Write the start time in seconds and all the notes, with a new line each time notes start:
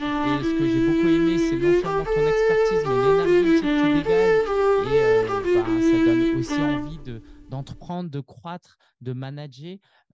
0.00 D4
0.42 E4
1.61 F4
1.84 G4
2.05 A4
2.84 G4
3.24 F4
3.44 E4
3.62 D4
4.05 A4
4.45 G4
4.86 A4
5.28 G4
5.44 F4
5.65 E4
6.49 D4